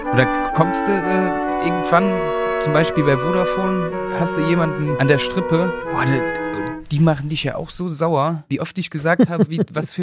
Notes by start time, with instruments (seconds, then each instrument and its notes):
0.00 bassoon B3, clarinet D4, oboe D5, flute G5
0.50 bassoon C#4, clarinet E4, oboe A4
0.98 bassoon D4, clarinet F#4, flute F#5
1.46 oboe B4
1.96 bassoon A#3, oboe C#5, flute E5
2.93 bassoon B3, oboe B4, flute D5
3.90 bassoon F#3, oboe A#4, flute C#5
4.84 bassoon B2, flute B4, oboe B4
5.37 oboe A#4
5.82 bassoon E3, clarinet E4, oboe G#4
6.32 clarinet D#4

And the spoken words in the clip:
Oder kommst du äh, irgendwann, zum Beispiel bei Vodafone, hast du jemanden an der Strippe, oh, die, machen dich ja auch so sauer, wie oft ich gesagt habe, wie, was für